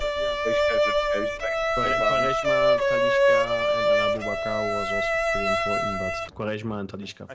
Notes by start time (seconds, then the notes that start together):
0.00 D5
1.40 E5
2.44 D5
2.79 C#5
3.46 D5
4.21 E5